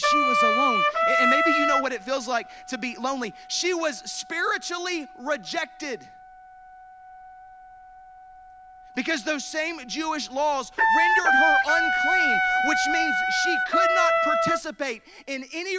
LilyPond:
\new Staff \with { instrumentName = "trumpet" } { \time 4/4 \tempo 4 = 131 d''2 e''2 | fis''1~ | fis''1~ | fis''1~ |
fis''1~ | fis''2.~ fis''8 a''8~ | a''8 g''4 fis''2~ fis''8~ | fis''2 e''2 | }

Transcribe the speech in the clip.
she was alone. And maybe you know what it feels like to be lonely. She was spiritually rejected. Because those same Jewish laws rendered her unclean, which means she could not participate in any